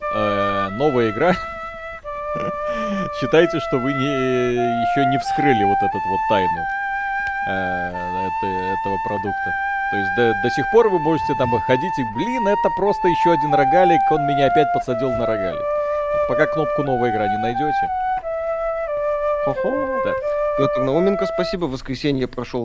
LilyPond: \new Staff \with { instrumentName = "flute" } { \time 4/4 \tempo 4 = 89 d''4 e''2 d''4~ | d''4 e''4.~ e''16 f''4 g''16~ | g''8. a''4 g''2 a''16~ | a''4.~ a''16 g''2~ g''16 |
a''2 ais''4 a''4 | g''4 f''4 e''4 d''4~ | d''4 fis''4 g''8 fis''8 e''4 | d''4 c''4 d''4 e''4 | }